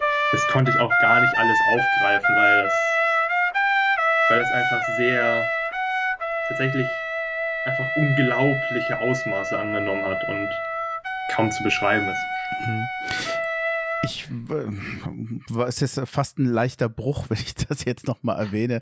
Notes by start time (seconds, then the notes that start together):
0.00 D5
0.64 E5
0.89 F5
1.33 A5
1.76 G5
2.22 F5
2.63 E5
3.29 F5
3.54 G5
3.97 E5
4.40 F#5
4.83 E5
5.72 F#5
6.20 E5
11.04 F#5
13.24 E5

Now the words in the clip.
das konnte ich auch gar nicht alles aufgreifen, weil das weil es einfach sehr tatsächlich einfach unglaubliche Ausmaße angenommen hat und kaum zu beschreiben ist. Mhm ich war es ist fast ein leichter Bruch, wenn ich das jetzt nochmal erwähne.